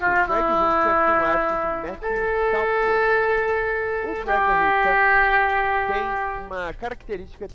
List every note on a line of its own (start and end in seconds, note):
0.00 0.27 F4
0.27 1.97 E4
2.01 4.26 A4
4.26 6.52 G4